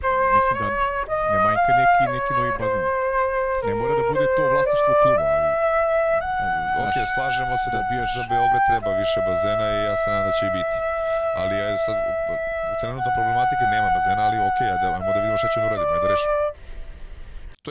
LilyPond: \new Staff \with { instrumentName = "flute" } { \time 4/4 \tempo 4 = 116 c''4 cis''4 dis''4 f''4 | cis''4 c''2 ais'4 | c''4 d''4 e''2 | fis''1 |
g''4 e''2.~ | e''1~ | e''4 fis''2.~ | fis''4 e''4. d''4. | }